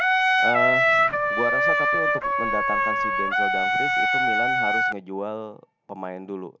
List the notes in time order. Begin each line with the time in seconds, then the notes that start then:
0.00 F#5
0.54 E5
1.11 D5
2.21 C#5
3.30 F#5